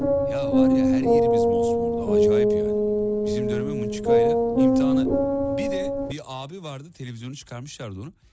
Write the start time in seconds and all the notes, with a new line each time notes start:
0.00 C#4
0.51 C4
1.04 A#3
2.05 G#3
4.05 A#3
4.55 C4
5.08 C#4